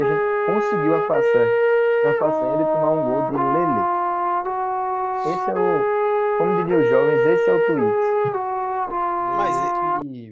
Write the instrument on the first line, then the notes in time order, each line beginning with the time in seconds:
trombone
0.00 G#4
1.13 A#4
2.21 D#4
3.36 F4
4.44 F#4
5.55 G#4
6.69 A#4
7.78 G#4
8.33 F#4
8.90 F4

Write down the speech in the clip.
a gente conseguiu a façanha, a façanha de tomar um gol de Lele. Esse é o. Como diriam os jovens, esse é o tweet. Lele Mas que